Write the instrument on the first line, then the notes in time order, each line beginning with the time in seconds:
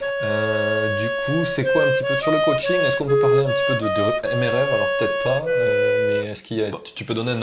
clarinet
0.00 C#5
1.62 C5
2.02 C#5
2.21 D#5
2.62 C#5
3.05 G#4
3.43 C#5
3.81 D#5
4.23 C#5
5.44 B4